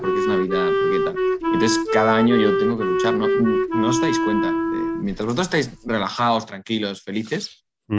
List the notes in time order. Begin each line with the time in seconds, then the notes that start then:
0.00 F#4
0.47 G4
1.13 F#4
1.40 E4
1.85 A4
2.27 G4
2.77 F#4
3.20 G4
3.42 F#4
3.68 E4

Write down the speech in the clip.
porque es Navidad, porque tal. Entonces, cada año yo tengo que luchar. No, no os dais cuenta. De, mientras vosotros estáis relajados, tranquilos, felices, Mm.